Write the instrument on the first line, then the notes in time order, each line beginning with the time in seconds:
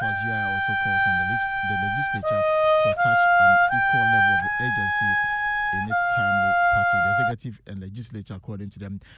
clarinet
0.00 G5
2.22 D#5
2.95 F5
3.69 G5
4.40 G#5
5.89 F5